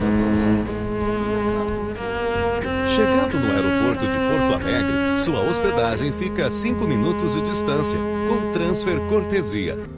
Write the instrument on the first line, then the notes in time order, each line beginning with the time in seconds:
cello
0.00 G#2
0.65 G#3
1.96 A#3
2.64 C4
3.31 C#4
3.94 C4
4.61 C#4
5.26 A#3
5.95 G#3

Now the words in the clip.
Chegando no aeroporto de Porto Alegre, sua hospedagem fica a 5 minutos de distância, com transfer cortesia.